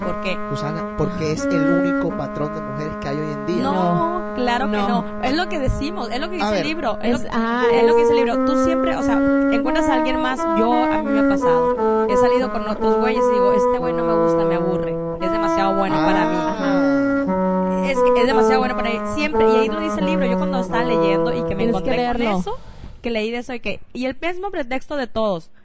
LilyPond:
\new Staff \with { instrumentName = "bassoon" } { \time 4/4 \tempo 4 = 87 gis2 cis'4 gis4~ | gis1~ | gis2. ais4 | c'4 cis'4 dis'4 e'8 dis'8 |
cis'8 b8 a8 b8 gis8 a8 b4 | e2 e'4 dis'4 | cis'4 fis4 b8 a8 gis4 | a8 gis8 fis4 e2 | }